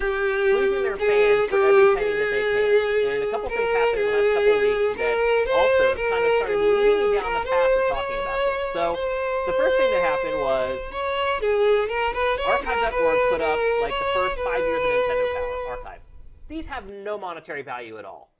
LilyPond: \new Staff \with { instrumentName = "violin" } { \time 4/4 \tempo 4 = 121 g'2 gis'4 g'4 | gis'2. ais'4 | gis'2 ais'4 c''4 | ais'4 gis'4. ais'8 c''4 |
cis''2 c''2~ | c''2 cis''4 gis'4 | ais'8 b'8 cis''8 ais'8 b'4 ais'4 | cis''4 b'2. | }